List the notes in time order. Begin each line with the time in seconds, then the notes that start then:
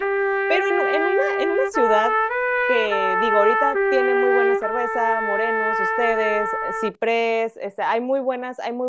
0.00 G4
1.74 A4
2.29 B4
2.90 A4
3.74 G4
4.62 A4